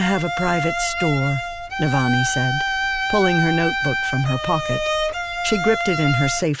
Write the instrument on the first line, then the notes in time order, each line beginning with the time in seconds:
violin
0.00 F5
1.69 G5
4.25 D#5
5.13 F5